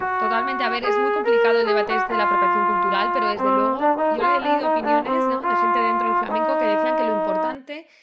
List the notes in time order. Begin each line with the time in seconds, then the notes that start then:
0.00 F#4
0.83 G#4
1.25 A#4
1.66 G#4
1.89 F#4
2.10 F4
3.38 C4
3.79 D4
3.97 D#4
4.21 F4
4.42 D4
4.62 D#4
4.84 D4
5.06 C4
5.42 F4
6.31 D#4